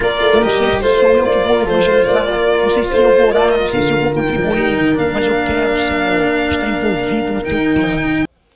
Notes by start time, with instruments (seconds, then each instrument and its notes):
0.00 tuba A#3, cello F4, horn A#4, violin D5
0.20 tuba A3
0.41 tuba G3, cello G4, violin D#5
0.80 tuba A3, cello F4, violin C5, horn C5
1.25 tuba A#3, violin D5
1.45 horn A#4
1.65 tuba F3, horn A4, violin C5
1.84 tuba A3, horn C5
2.04 tuba A#3, violin D5
2.28 horn A#4
2.88 tuba A3, horn C5, violin C5
3.30 tuba A#3, horn A#4, violin D5
3.50 violin D#5
3.71 tuba D3, violin F5
4.13 tuba D#3, violin G5
4.35 tuba F3, cello D#4
4.42 cello D4
4.53 tuba G3, cello D#4
4.77 tuba D#3
4.95 tuba A#3, cello D4, violin F5
7.43 tuba D#3, cello D#4, violin G5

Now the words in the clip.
Eu não sei se sou eu que vou evangelizar, não sei se eu vou orar, não sei se eu vou contribuir, mas eu quero, Senhor, estar envolvido no teu plano.